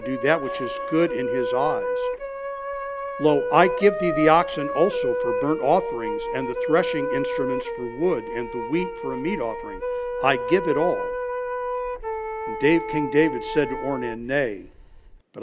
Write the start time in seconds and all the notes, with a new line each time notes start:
0.00 C#5
1.06 B4
2.18 C#5
3.26 B4
3.79 D#5
4.37 C#5
4.90 B4
5.45 A#4
6.54 B4
7.63 A#4
9.79 B4
12.02 A4